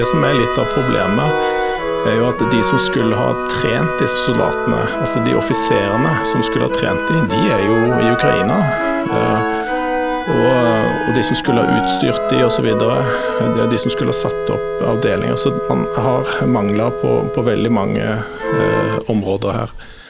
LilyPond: <<
  \new Staff \with { instrumentName = "flute" } { \time 4/4 \tempo 4 = 101 dis''4 e''4 fis''4 cis''4~ | cis''4 dis''2.~ | dis''16 e''4 cis''2 b'8.~ | b'16 cis''4 dis''4 e''4 fis''8.~ |
fis''4~ fis''16 gis''2 fis''8.~ | fis''16 e''4 dis''2 e''8.~ | e''1~ | e''2. c''4 | }
  \new Staff \with { instrumentName = "oboe" } { \time 4/4 b'1 | ais'4 b'2.~ | b'4~ b'16 a'2 b'8.~ | b'16 a'8 gis'8 fis'4 gis'4 cis''8.~ |
cis''16 b'2. ais'8.~ | ais'16 b'2.~ b'8.~ | b'1~ | b'2. a'4 | }
  \new Staff \with { instrumentName = "clarinet" } { \time 4/4 fis'4 gis'4 fis'4 gis'4 | fis'1~ | fis'16 e'2.~ e'8.~ | e'4~ e'16 b4. e'4~ e'16~ |
e'16 dis'4 e'4 dis'4 cis'8.~ | cis'16 gis'4 fis'8 gis'8 a'4 gis'8.~ | gis'1~ | gis'2. e'4 | }
  \new Staff \with { instrumentName = "bassoon" } { \time 4/4 b4 gis4 dis4 e4 | fis4 b,2~ b,16 a8.~ | a16 gis4 a2 gis8.~ | gis16 a4. b8 gis8 cis'8 a8.~ |
a16 b4 e2 fis8.~ | fis16 gis8 a8 b2 e8.~ | e1~ | e2. a4 | }
>>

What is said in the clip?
Det som er litt av problemet, er jo at de som skulle ha trent disse soldatene, altså de offiserene som skulle ha trent dem, de er jo i Ukraina. Og, og, de som skulle ha utstyrt de osv. De som skulle ha satt opp avdelinger. Så man har mangler på, på veldig mange eh, områder her.